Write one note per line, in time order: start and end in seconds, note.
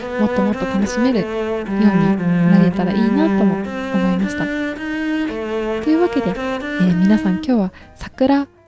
0.00 0.53 B3
0.53 0.80 C4
0.85 1.12 B3
1.12 1.66 A3
1.67 2.17 G3
2.17 2.71 F3
2.71 3.64 G3
3.64 4.18 C4
4.22 4.76 D4
4.77 5.28 D#4
5.28 5.82 A3
5.82 6.35 A#3
6.35 6.60 C4
6.60 6.87 D4
6.90 7.44 D#4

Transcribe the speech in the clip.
もっともっと楽しめるようになれたらいいなとも思いました。はい、というわけでえー、皆さん今日は桜